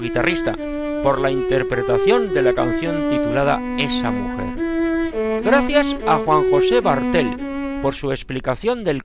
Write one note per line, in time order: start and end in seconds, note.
0.00 0.57 E4
0.57 1.13 D4
1.13 1.70 F#4
1.72 2.27 G4
2.27 2.55 F#4
2.57 2.84 E4
2.84 3.41 D4
3.43 4.57 B3
4.57 5.13 E4
5.13 5.42 A3
5.42 5.70 B3
5.70 5.98 C#4
6.01 6.27 A3
6.27 6.82 F#4
6.82 7.38 B3
7.38 7.95 C#4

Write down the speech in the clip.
guitarrista, por la interpretación de la canción titulada Esa mujer. Gracias a Juan José Bartel por su explicación del